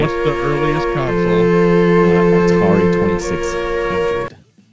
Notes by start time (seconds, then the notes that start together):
0.00 A#3 F4 A#4 C#5
1.06 F3 A4 C5
3.19 A#3 A#4 C#5